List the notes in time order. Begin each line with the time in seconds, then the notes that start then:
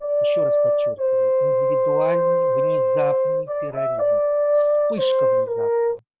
0.00 D5
0.97 C5
3.47 D5
3.73 E5
3.98 D5
4.96 C5
5.46 A#4